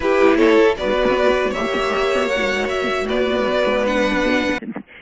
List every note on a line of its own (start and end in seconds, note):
0.00 0.76 E4
0.00 0.77 E4
0.00 0.37 G4
0.00 0.37 B4
0.37 0.75 A4
0.37 0.75 C#5
0.77 1.55 B3
0.77 1.54 F#4
0.77 1.50 B4
0.77 1.53 D5
1.50 3.08 A#3
1.50 2.32 G4
1.50 3.04 C#5
1.50 2.29 E5
2.29 3.86 F#4
2.29 2.67 F#5
2.68 3.07 E5
3.08 4.58 B3
3.08 4.58 B4
3.08 3.86 D5
3.86 4.58 D4
3.86 4.58 F#5